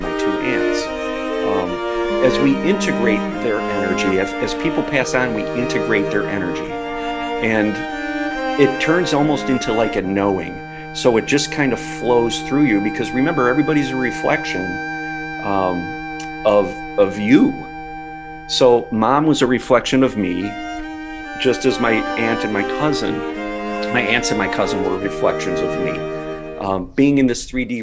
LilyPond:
<<
  \new Staff \with { instrumentName = "violin" } { \time 4/4 \tempo 4 = 72 dis''2 d''4 dis''4 | f''4. dis''2~ dis''8 | f''4 g''2 f''4 | g''1~ |
g''1~ | g''1~ | g''8 f''8 g''2. | f''2 dis''2 | }
  \new Staff \with { instrumentName = "violin" } { \time 4/4 ais'4. a'8 ais'2 | c''4 ais'2.~ | ais'2 c''4. ais'8~ | ais'1~ |
ais'1~ | ais'1~ | ais'2 d''4 g'4 | c''4 ais'8 gis'8 g'2 | }
  \new Staff \with { instrumentName = "viola" } { \time 4/4 g'8 f'8 dis'4 f'4 dis'4~ | dis'4 d'4 g'2 | d'4 dis'2~ dis'8 d'8 | dis'1~ |
dis'1~ | dis'1~ | dis'2 d'4 dis'4~ | dis'4 d'4 ais2 | }
  \new Staff \with { instrumentName = "cello" } { \time 4/4 dis'8 d'8 c'4 ais8 gis8 g4 | gis4 ais4 dis2 | ais4 dis'8 d'8 c'8 ais8 gis8 ais8 | dis1~ |
dis1~ | dis1 | dis'4. d'8 c'8 b8 c'8 ais8 | gis4 ais4 dis2 | }
>>